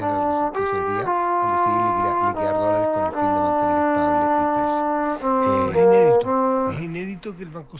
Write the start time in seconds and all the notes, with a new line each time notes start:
0.00 D4
0.54 G4
1.06 F4
2.34 D#4
3.12 D4
5.20 C4
5.71 A#3
6.23 C4